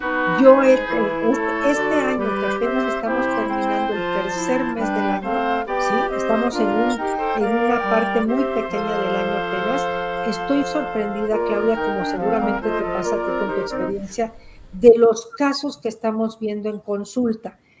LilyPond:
<<
  \new Staff \with { instrumentName = "flute" } { \time 4/4 \tempo 4 = 138 b'2. cis''4 | d''2 e''4 c''4 | g''4 a''2 g''4 | f''4 g''4 dis''4 f''4 |
g''4 f''4 g''4 e''4 | f''1~ | f''2 d''4 g''4 | f''4 dis''4 d''4 c''8 d''16 dis''16 | }
  \new Staff \with { instrumentName = "oboe" } { \time 4/4 fis'4 gis'2 a'4~ | a'4 b'4 c''4 g'4 | c''2. b'4 | c''4 d''4 c''4 ais'4~ |
ais'8 c''8 d''2 c''4~ | c''1~ | c''2 ais'2 | a'8 ais'8 c''8 a'8 ais'2 | }
  \new Staff \with { instrumentName = "clarinet" } { \time 4/4 dis'2 e'2 | fis'4 g'2 e'4~ | e'4 f'4 e'4 d'4 | c'4 g'2 f'4 |
g'8 a'8 ais'2 g'4 | a'1~ | a'2 f'4 dis'8 d'8 | c'4 f'2 g'8 dis'8 | }
  \new Staff \with { instrumentName = "bassoon" } { \time 4/4 b4 gis4 e4 a4 | d4 g4 c'4 c4 | c'4 f2 g4 | a4 b4 c'4 d'4 |
dis'4 ais4 g4 c'4 | f1~ | f2 ais4 dis4 | f8 g8 a8 f8 ais8 c'8 dis'8 c'8 | }
>>